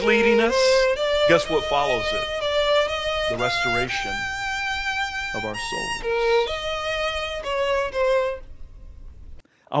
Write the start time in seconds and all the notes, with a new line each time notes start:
0.00 A#4
0.48 C5
0.96 D5
1.45 D#5
2.40 D5
2.88 D#5
3.38 F5
3.87 G5
5.53 A#5
6.02 A#4
6.46 D#5
7.43 C#5
7.92 C5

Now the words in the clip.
leading us, guess what follows it? The restoration of our souls. I